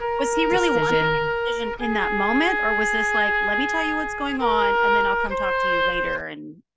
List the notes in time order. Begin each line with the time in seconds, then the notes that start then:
0.00 A#4
1.79 G#4
4.40 A#4
5.29 C5